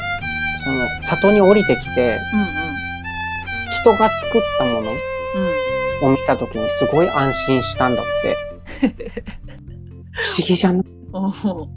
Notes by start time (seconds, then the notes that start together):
0.00 F5
0.21 G5
0.59 F#5
1.01 G5
1.42 F#5
1.84 G5
3.03 A5
3.46 G5
3.66 F5
3.85 E5
4.22 D5
4.82 C5
6.54 D5
6.94 E5
7.75 D5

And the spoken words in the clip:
その里に降りてきてうんうん。人が作ったものうん。を見た時にすごい安心したんだって。不思議じゃない？